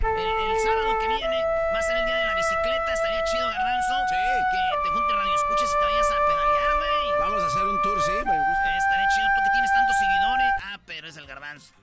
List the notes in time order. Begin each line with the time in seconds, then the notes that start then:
0.02 A4
1.21 E5
3.54 F#5
4.71 D5
8.24 G5